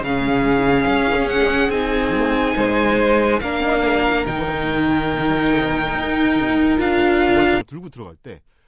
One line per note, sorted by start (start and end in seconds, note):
0.00 0.85 C#3
0.00 1.71 C#4
0.00 2.56 G#4
0.00 1.28 F5
0.86 1.68 C#4
1.28 1.70 F#5
1.68 2.53 C4
1.68 3.40 D#4
1.68 3.39 G#5
2.56 3.40 G#3
2.56 3.40 C5
3.40 4.25 A#3
3.40 4.26 D4
3.40 7.61 A#4
3.40 4.25 F5
4.26 5.94 D#3
4.26 6.77 D#4
4.26 6.79 G5
5.94 6.79 D#4
6.77 7.61 D4
6.77 7.61 F4
6.77 7.61 F5